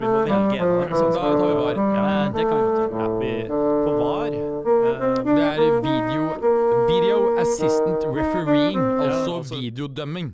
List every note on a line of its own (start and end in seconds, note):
0.00 0.27 A3
0.27 0.56 G3
0.58 0.87 F3
0.89 1.18 E3
1.19 1.74 D3
1.74 2.32 G3
2.32 2.89 A3
2.89 3.47 A2
3.47 4.64 D3
4.64 4.93 A#3
4.99 5.23 C4
5.23 5.53 D4
5.56 5.81 A#3
5.81 6.39 D#4
6.41 7.57 A#3
7.57 8.14 D#3
8.14 8.43 D#4
8.44 8.72 D4
8.72 9.30 C4